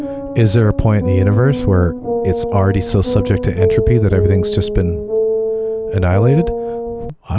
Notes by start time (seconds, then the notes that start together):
0.00 C#4
1.00 B3
2.03 A#3
3.04 B3
3.56 A3
4.09 G#3
5.07 A3
6.10 A#3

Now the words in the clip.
Is there a point in the universe where it's already so subject to entropy that everything's just been annihilated? I